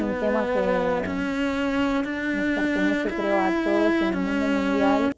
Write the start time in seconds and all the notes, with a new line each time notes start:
0.00 B3
1.05 C#4
2.04 D4
3.09 E4
4.13 C#4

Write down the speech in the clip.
un tema que nos pertenece creo a todos en el mundo mundial,